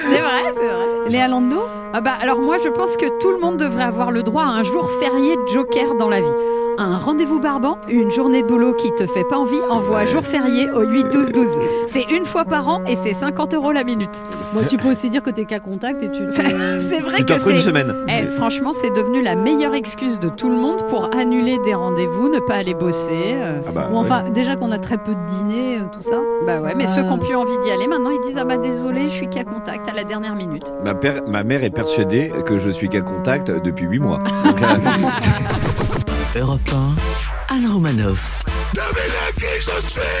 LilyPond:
\new Staff \with { instrumentName = "bassoon" } { \time 4/4 \tempo 4 = 53 b8 ais8 gis4 ais4 fis4 | b4 ais4 gis4 ais4 | b4 cis'8 c'8 ais8 gis8 fis4 | gis2 cis'4 c'4 |
cis'8 b8 a8 gis8 a4 b4 | e4 fis4 gis4 ais8 fis8 | b4 e8 fis8 gis4 cis4 | dis8 e8 fis4 g4 gis4 | }